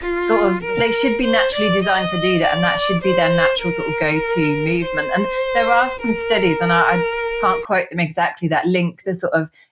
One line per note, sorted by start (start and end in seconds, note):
0.02 0.60 F4
0.60 1.20 A#4
1.22 1.52 C5
1.52 1.81 D5
1.81 2.41 D#5
2.41 3.01 D5
3.01 3.57 C5
3.57 4.77 A#4
4.80 5.98 C5
5.98 7.63 A#4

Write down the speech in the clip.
sort of they should be naturally designed to do that, and that should be their natural sort of go to movement. And there are some studies, and I, I can't quote them exactly, that link the sort of